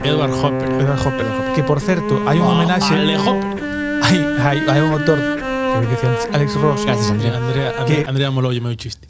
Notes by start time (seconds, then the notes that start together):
0.00 C3
0.87 C4
1.80 G#3
2.67 G3
3.59 D4
4.49 D#4
4.94 D4
5.40 C4
5.83 A#3
6.28 G#3
7.14 A#3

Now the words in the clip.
Edward, Hopper. Edward Hopper. Edward Hopper. Que por certo, hai un ah, oh, homenaxe. Ale Hopper. Hai, hai, hai un autor que que decía antes, Alex Ross. Gracias, Andrea. Andrea, Andrea, que, Andrea molou meu chiste.